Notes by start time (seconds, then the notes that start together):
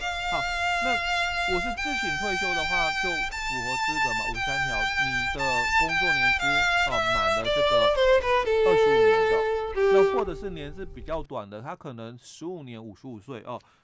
0.00 F5
1.76 G5
3.31 A5
4.34 G5
5.38 A5
5.88 G5
6.39 F5
6.91 E5
7.44 D5
7.95 C5
8.22 B4
8.45 A4
9.74 G4